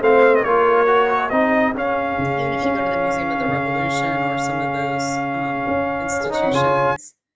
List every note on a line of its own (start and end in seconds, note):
0.00 0.44 A3
0.00 0.46 C4
0.00 0.43 C5
0.00 0.35 F5
0.35 0.43 D#5
0.43 1.31 A#3
0.43 0.86 F4
0.43 1.32 A#4
0.43 1.29 C#5
0.86 1.30 F#4
1.29 1.74 C4
1.29 1.74 D#4
1.29 6.09 G#4
1.29 1.73 D#5
1.74 2.17 C#4
1.74 6.29 C#4
1.74 6.33 F5
2.18 2.61 C#3
2.62 3.47 C#4
3.47 5.64 C#3
5.67 6.52 C#4
6.09 6.20 C#5
6.20 6.31 G#4
6.29 6.51 D#4
6.29 6.96 C#5
6.29 6.54 F#5
6.52 6.95 C#3
6.52 6.96 F4
6.52 6.96 G#5